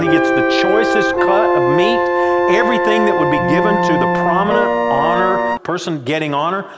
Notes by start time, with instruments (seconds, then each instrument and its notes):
0.00 tuba E4, trombone G4, horn C5, trumpet G5
1.15 tuba F4, trombone F4, trumpet A5
3.37 tuba F3
4.46 tuba A#3, horn D5, trumpet A#5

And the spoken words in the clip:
He gets the choicest cut of meat, everything that would be given to the prominent honor person getting honor.